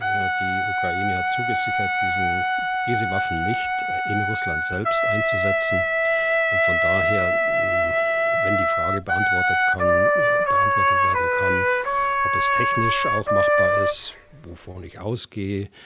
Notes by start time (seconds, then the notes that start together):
0.00 F#5
4.84 E5
9.07 F#5
9.79 D5
10.46 C#5
11.14 B4
11.84 C#5
13.27 D5